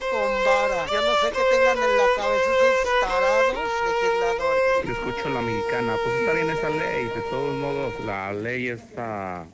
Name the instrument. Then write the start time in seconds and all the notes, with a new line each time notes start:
violin
0.00 C5
0.86 D5
1.34 C5
1.75 B4
2.22 C5
2.84 B4
3.09 C5
3.54 A#4
4.38 C5
4.85 A#4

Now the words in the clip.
con vara. Yo no sé qué tengan en la cabeza esos tarados legisladores. Yo escucho la mexicana, pues está bien esa ley, de todos modos, la ley está,